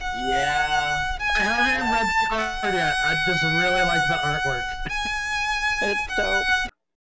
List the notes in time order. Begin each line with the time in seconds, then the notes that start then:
0.00 F#5
1.19 G#5
1.80 A5
2.37 F#5
4.88 G#5
6.08 F#5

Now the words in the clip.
Yeah. I haven't Yeah. read the card yet. I just really like the artwork. It's dope.